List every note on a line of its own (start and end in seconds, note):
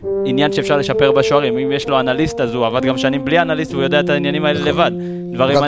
0.02 0.91 G3
0.91 1.83 A3
1.84 2.76 A#3
2.77 3.69 C4
3.70 5.55 F3